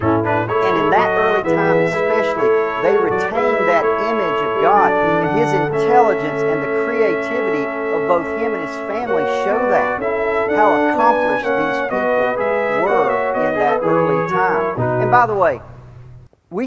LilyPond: <<
  \new Staff \with { instrumentName = "trumpet" } { \time 4/4 \tempo 4 = 126 a'8 b'8 cis''4 dis''4 e''4~ | e''4 cis''4. d''8 e''4 | cis''2 d''4 fis''4 | e''1~ |
e''2. fis''4 | d''4 e''4 fis''4 gis''4 | fis''4 dis''4 e''4 fis''8 e''8 | dis''4 cis''2 b'4 | }
  \new Staff \with { instrumentName = "horn" } { \time 4/4 e'4 a'2 gis'4 | b'4 a'2 b'4 | a'1~ | a'1~ |
a'2. cis''4 | b'4 a'2 b'4 | cis''4 b'2 cis''4~ | cis''8 b'4. ais'4 fis'4 | }
  \new Staff \with { instrumentName = "trombone" } { \time 4/4 cis'8 d'8 e'4 fis'4 b4 | e'2 fis'4 e'4~ | e'2 d'2 | cis'1~ |
cis'2. fis'4~ | fis'4 e'4 d'2 | cis'4 fis'4 gis'4 fis'4~ | fis'8 gis'16 a'16 gis'4 fis'8 e'8 dis'4 | }
  \new Staff \with { instrumentName = "tuba" } { \time 4/4 a,4 a8 gis8 fis4 e4 | gis4 a4 gis8 fis8 gis4 | a4. g8 fis8 e8 d4 | a1~ |
a2. ais4 | b4 cis'4 d'4 b4 | ais4 b4 gis4 ais4 | b4 e4 fis4 b,4 | }
>>